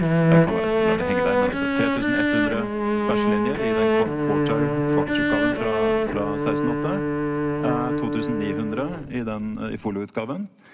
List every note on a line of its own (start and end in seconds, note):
0.00 0.48 E3
0.48 0.99 A3
0.99 1.50 B3
1.52 2.00 C#4
2.00 2.51 D4
2.52 3.54 G#3
3.57 4.06 A3
4.06 5.07 D3
5.07 5.56 D4
5.56 6.06 A3
6.12 8.92 D3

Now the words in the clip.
jeg kan bare la det henge der, men altså 3100 verselinjer i den kvartutgaven fra, fra 1608. 2900 eh, i, den, i folioutgaven.